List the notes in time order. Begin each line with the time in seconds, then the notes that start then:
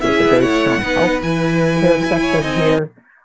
0.00 C#4 E4 G#4 E5
0.23 B3
0.40 A3 C#5 F#5
0.80 B3 D#4 B4
1.22 E3 E4 G#5
2.04 E4
2.21 C#5
2.39 C4 D#4 D#5